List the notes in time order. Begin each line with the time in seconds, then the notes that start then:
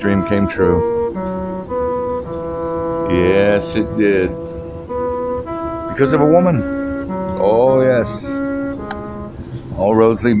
0.00 E4
0.55 A#3
1.13 F#3
1.66 B3
2.23 E3
4.86 B3
5.44 E4
5.98 C4
6.51 C#4
7.07 F#3
7.65 G#3
8.21 C#4
8.76 G#3